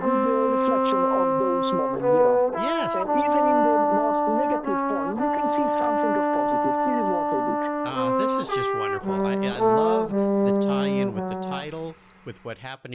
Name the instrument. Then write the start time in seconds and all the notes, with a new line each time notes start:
trombone
0.00 C4
1.99 B3
2.53 E4
3.06 D4
4.62 C#4
5.18 D4
7.92 C4
8.48 G4
9.02 G3
9.55 A3
10.08 G3
11.12 F#3